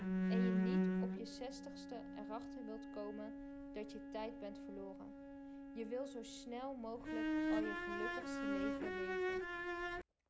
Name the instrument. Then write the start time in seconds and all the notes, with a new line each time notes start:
cello
0.00 F#3
1.16 C#4
7.04 D#4
7.63 F4
8.21 C#4
8.84 F#4
9.40 F4